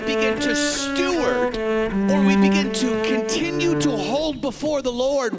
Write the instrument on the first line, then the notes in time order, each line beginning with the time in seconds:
cello
0.00 A3
0.37 D4
0.76 C#4
1.14 B3
1.52 A3
1.92 G3
2.63 A3
3.40 D3